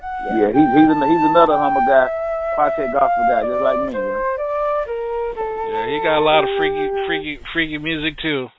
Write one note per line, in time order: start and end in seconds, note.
0.00 0.48 F#5
0.53 0.88 G5
0.88 1.48 A5
1.49 1.97 G5
1.98 2.94 E5
2.95 3.41 F5
3.41 3.90 D5
3.93 4.37 C5
4.37 4.86 D5
4.86 5.34 A#4
5.35 6.30 A4
6.30 7.27 G4